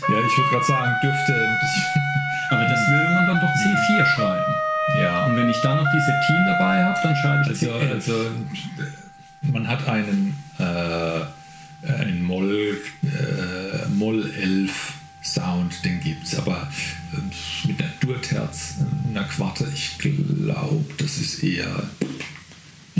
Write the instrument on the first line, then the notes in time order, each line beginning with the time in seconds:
trumpet
0.02 C#5
0.83 F#5
2.48 F5
3.33 F#5
3.73 F5
4.18 D#5
5.84 F5
7.50 G5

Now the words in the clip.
Ja, ich würde gerade sagen, dürfte ein bisschen. Aber das würde man dann doch C4 schreiben. Ja. Und wenn ich da noch die Septim dabei habe, dann schreibe ich also, C11. Also, man hat einen, äh, einen Moll, äh, Moll 11 Sound, den gibt es, aber äh, mit einer Durterz, einer Quarte, ich glaube, das ist eher